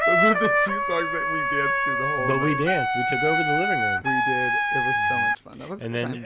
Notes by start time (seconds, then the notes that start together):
0.00 E5
0.34 D5
0.68 C#5
2.66 F#5
4.04 G#5